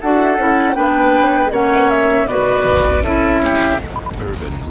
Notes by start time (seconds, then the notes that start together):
0.00 D4 F#4 A4 F#5
0.38 C#4 E4
0.74 B3 D4 B4 G5
1.50 A#3 C#4 C#5 F#5
1.89 E5
2.27 B3 F#4 B4 D5
3.02 C#4 E4 A4 E5
3.43 G4